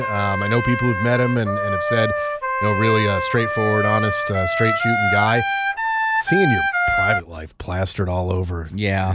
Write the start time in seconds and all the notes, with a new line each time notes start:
0.00 C5
1.45 D5
2.41 C5
3.36 D5
4.33 E5
4.79 F5
5.27 G5
5.76 A5
6.26 G5
6.72 F5